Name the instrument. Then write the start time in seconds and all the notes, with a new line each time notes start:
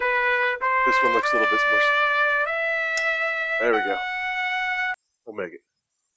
trumpet
0.00 B4
0.61 C5
1.22 D5
2.46 E5
3.72 F#5